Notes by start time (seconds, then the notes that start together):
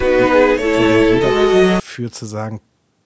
0.00 B3 D#4 F#4 B4
0.32 G#4
0.56 A3 A4 C#5
0.62 E4
1.20 G#3 F#4 D#5
1.52 F#3